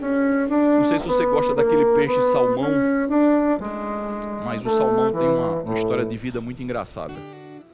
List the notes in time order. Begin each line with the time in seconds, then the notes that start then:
0.00 C#4
0.48 D4
1.06 B3
1.55 A#3
2.05 B3
2.60 C#4
3.08 D4
3.59 G#3
4.63 A3
5.12 E3
5.63 A2